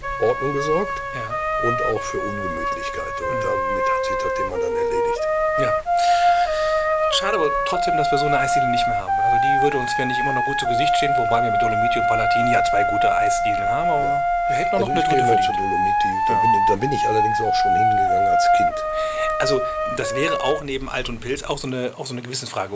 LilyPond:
\new Staff \with { instrumentName = "flute" } { \time 4/4 \tempo 4 = 93 cis''2 dis''4 cis''4~ | cis''4 c''2 ais'4 | dis''4 f''4 dis''4 cis''4 | f''2 g''4 gis''4~ |
gis''8 f''2.~ f''8~ | f''2. fis''4 | gis''4 a''4 gis''4 fis''4 | f''4 dis''2 cis''4 | }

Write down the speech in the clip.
Ordnung gesorgt ja. und auch für Ungemütlichkeit. Und mhm. damit hat sich das Thema dann erledigt. Ja. Schade aber trotzdem, dass wir so eine Eisdiele nicht mehr haben. Also die würde uns, wenn nicht immer noch gut zu Gesicht stehen, wobei wir mit Dolomiti und Palatini ja zwei gute Eisdielen haben, aber ja. wir hätten auch also noch eine dritte verdient. zu Dolomiti. Da, ja. bin, da, bin, ich allerdings auch schon hingegangen als Kind. Also das wäre auch neben Alt und Pilz auch so eine, auch so eine Gewissensfrage.